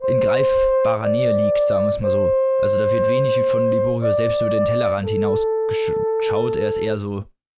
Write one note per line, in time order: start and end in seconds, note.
0.00 1.00 C5
1.01 2.01 D5
2.01 4.00 C5
4.00 5.00 D5
5.03 7.00 A4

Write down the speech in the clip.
in greifbarer Nähe liegt, sagen wir es mal so. Also da wird wenig von Liborio selbst über den Tellerrand hinaus geschaut. Er ist eher so